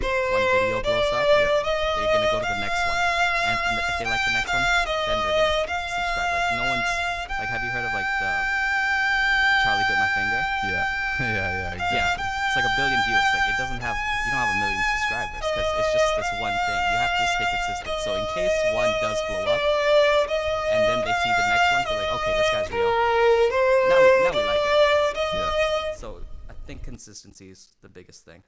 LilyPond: \new Staff \with { instrumentName = "violin" } { \time 4/4 \tempo 4 = 74 c''4 d''4 dis''4 f''4~ | f''4 g''8 f''8 dis''4 f''4~ | f''4 g''2.~ | g''2~ g''8 f''8 g''4~ |
g''4 gis''2 dis''4 | f''2 dis''2 | d''4 dis''4 f''4 dis''4 | ais'4 c''4 d''4 dis''4 | }